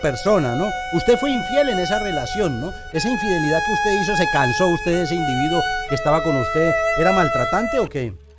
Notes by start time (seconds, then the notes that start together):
0.00 F#5
2.94 G#5
4.92 F#5
5.88 E5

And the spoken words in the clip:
persona, ¿no? Usted fue infiel en esa relación, ¿no? Esa infidelidad que usted hizo, ¿se cansó usted de ese individuo que estaba con usted? ¿Era maltratante o qué?